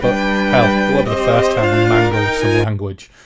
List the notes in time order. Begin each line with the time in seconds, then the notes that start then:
0.00 G3 D4 B4 G5
1.05 C4 G4 C5 D#5
1.59 D4 F4 F5
1.89 A#4
2.12 D#4 G5
2.39 F4 G#5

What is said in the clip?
But hell, it won't be the first time we mangled some language